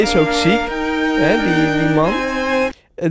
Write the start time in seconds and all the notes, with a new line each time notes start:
0.00 A#3 D4 A#4 F5
0.67 D#4 G5
1.35 D4
2.03 C4 C5 G#5